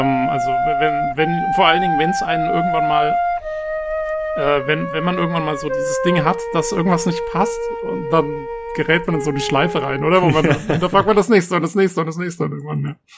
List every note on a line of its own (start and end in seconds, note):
0.00 1.13 F5
1.16 2.26 G5
2.26 3.39 F5
3.40 4.53 D#5
4.54 5.67 C#5
5.68 6.23 C5
6.23 9.06 A#4
9.07 10.20 G#4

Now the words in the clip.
Ähm, also wenn, wenn, vor allen Dingen, wenn es einen irgendwann mal, äh, wenn, wenn man irgendwann mal so dieses Ding hat, dass irgendwas nicht passt und dann gerät man in so eine Schleife rein, oder? Wo man, da fragt man das nächste und das nächste und das nächste und irgendwann mehr.